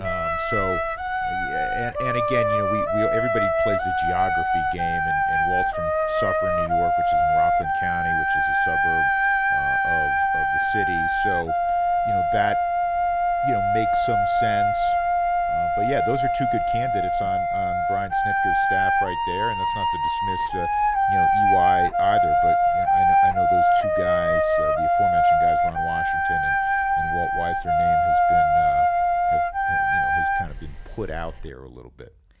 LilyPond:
\new Staff \with { instrumentName = "flute" } { \time 4/4 \tempo 4 = 63 e''4 fis''4 d''4 e''4 | fis''4 g''4 dis''4 f''4 | g''1 | f''1~ |
f''2. g''4 | ais''4. gis''8 g''4 f''4 | g''8 f''8 dis''4 f''4 g''4~ | g''4 f''2 g''4 | }